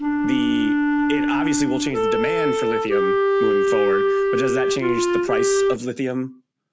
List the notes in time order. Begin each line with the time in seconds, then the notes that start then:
0.00 D4
1.91 A4
2.88 G4
4.80 F4
5.27 G4